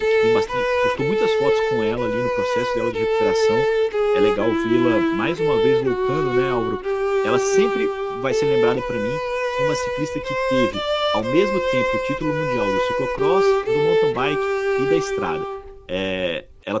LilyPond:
\new Staff \with { instrumentName = "violin" } { \time 4/4 \tempo 4 = 123 a'4 b'4 a'2 | b'2 a'2 | gis'4 e'2 a'4 | fis'2 g'2~ |
g'4 a'4 b'2~ | b'4 c''4 d''4 c''4~ | c''4 b'2 g'4 | a'4 g'2. | }